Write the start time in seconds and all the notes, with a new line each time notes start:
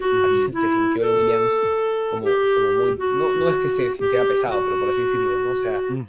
0.00 F#4
0.52 E4
0.99 A4
2.22 G4
2.97 F#4
3.98 G4
4.47 F#4